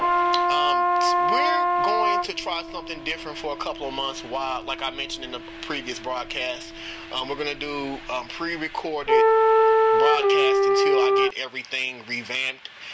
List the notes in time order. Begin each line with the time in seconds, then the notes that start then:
0.00 F4
2.25 E4
9.07 A4
10.19 G4